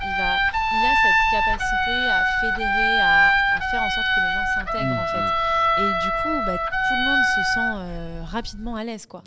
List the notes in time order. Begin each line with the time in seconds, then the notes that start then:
0.00 G5
0.53 A5
1.59 F#5
2.59 G5
3.60 F#5
4.66 E5
6.71 F#5